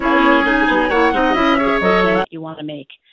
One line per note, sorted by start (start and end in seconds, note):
0.00 0.67 C#4
0.00 0.43 E4
0.00 0.89 G#4
0.00 0.45 C#5
0.43 0.88 D#4
0.43 0.90 G#5
0.67 0.89 B3
0.89 1.12 A#3
0.89 1.13 E4
0.89 1.11 C#5
0.89 1.34 F#5
1.13 1.34 C4
1.13 1.35 D#4
1.13 1.58 D#5
1.34 1.79 C#4
1.34 1.57 E4
1.34 1.79 E5
1.58 1.81 G#4
1.58 2.24 C#5
1.81 2.24 F#3
1.81 2.24 A4
1.81 2.03 D#5
2.04 2.15 E5
2.15 2.24 F#5